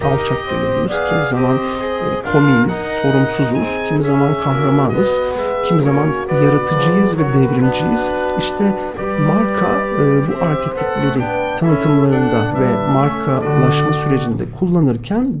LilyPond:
<<
  \new Staff \with { instrumentName = "oboe" } { \time 4/4 \tempo 4 = 134 dis''2 f''4 dis''4~ | dis''4 f''4 fis''2 | gis''4 e''2 dis''4 | e''4 cis''4 d''2 |
cis''8 b'2.~ b'8 | d''2. e''4 | fis''4 g''4 e''4 fis''4 | e''2 d''2 | }
  \new Staff \with { instrumentName = "horn" } { \time 4/4 ais'4 c''4 d''4 c''4~ | c''4 ais'2. | gis'2 fis'2 | gis'4 fis'2 gis'4 |
ais'4 fis'2. | b'2. c''4~ | c''4 b'4 a'2 | b'4 a'2. | }
  \new Staff \with { instrumentName = "trombone" } { \time 4/4 g'2 gis'4 g'4 | gis'4 f'4 dis'2~ | dis'4 cis'2 b4~ | b4 cis'4 b2 |
fis'4 d'2. | g'1 | a'4 d'4 e'4 d'4~ | d'4 cis'4 fis'2 | }
  \new Staff \with { instrumentName = "double bass" } { \time 4/4 dis'4 c'4 b4 c'4~ | c'4 d'4 dis'2 | c'4 cis'4 ais4 b4 | gis4 ais4 b4 f4 |
fis4 b2. | g2. c'4 | b8 a8 b4 cis'4 d'4 | g4 a4 d2 | }
>>